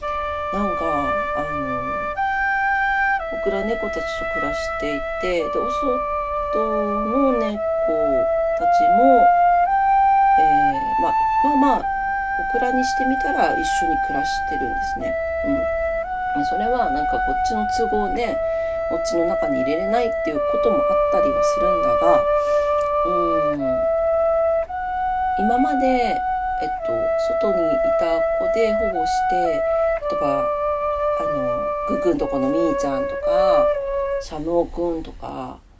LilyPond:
\new Staff \with { instrumentName = "flute" } { \time 4/4 \tempo 4 = 56 d''2 g''4 e''4~ | e''4 d''2 e''4 | f''4 g''4 a''4 g''4~ | g''2 e''4 fis''4~ |
fis''4 e''2 d''4~ | d''2 e''4 fis''4~ | fis''4 e''2 fis''8 e''8 | d''2 cis''4 d''8 cis''8 | }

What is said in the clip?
なんかあの僕ら猫たちと暮らしていてでお外の猫たちも、まあ、まあオクラにしてみたら一緒に暮らしてるんですね。うん、それはなんかこっちの都合でお家の中に入れれないっていうこともあったりはするんだがうん。今まで、えっと、外にいた子で保護して例えばあのググんとこのみーちゃんとかシャムオくんとか